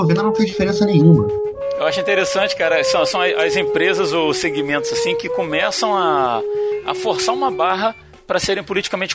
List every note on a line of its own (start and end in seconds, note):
0.00 0.50 A4
0.50 1.54 G#4
1.54 2.59 C#5
2.60 3.12 C5
3.12 4.17 G#4
4.20 4.44 F#4
4.44 4.70 G#4
4.73 5.24 A#4
5.24 5.47 B4
5.47 5.73 C#5
5.77 6.30 F#4
6.31 6.82 G#4
6.82 7.87 F#4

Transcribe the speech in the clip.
a venda não fez diferença nenhuma. Eu acho interessante, cara, são, são as empresas ou segmentos assim que começam a, a forçar uma barra para serem politicamente